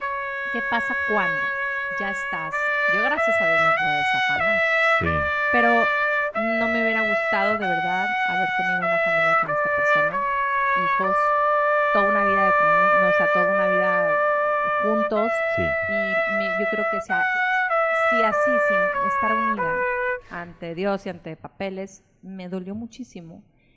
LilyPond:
\new Staff \with { instrumentName = "trumpet" } { \time 4/4 \tempo 4 = 95 cis''1 | d''4 e''4 fis''4 e''4 | d''2 e''2 | fis''2 e''4 d''4 |
cis''4. d''2~ d''8~ | d''1 | e''2. fis''4 | e''4 d''4 cis''4 b'4 | }